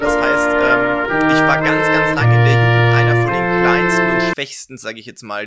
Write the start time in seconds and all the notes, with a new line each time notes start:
0.00 A#3 D4 F4 A#4
1.08 D#3 D#4 G4
1.60 A4 C5
2.15 A#2 F4 A#4 D5
3.27 F3 A4 C5
3.82 E4